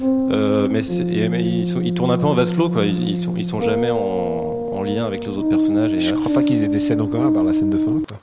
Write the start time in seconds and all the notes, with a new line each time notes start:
0.00 C4
0.88 F3
3.58 A#3
5.36 D#4
6.26 D4
7.13 D#4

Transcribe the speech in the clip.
euh, mais, et- mais ils, sont, ils tournent un peu en vase clos quoi ils, ils sont ils sont jamais en, en lien avec les autres personnages et, Je crois pas qu'ils aient des scènes en commun à part la scène de fin. quoi.